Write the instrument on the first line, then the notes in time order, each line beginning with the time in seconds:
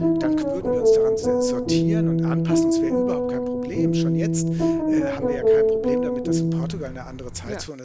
tuba
0.00 E4
0.20 D#4
0.40 C#4
0.64 B3
0.80 A3
1.23 B3
1.66 E3
2.48 E4
2.90 B3
3.75 E3
4.59 E4
4.78 D#4
4.98 C#4
5.21 B3
5.41 A3
5.83 B3
6.24 E3